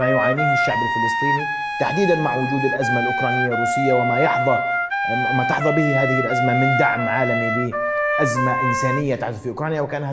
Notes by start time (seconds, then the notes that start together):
0.00 D#5
0.37 F5
0.69 A#5
1.38 G#5
2.80 G5
3.50 F5
4.90 G5
5.60 E5
6.29 F5
6.97 E5
7.72 D5
8.35 C5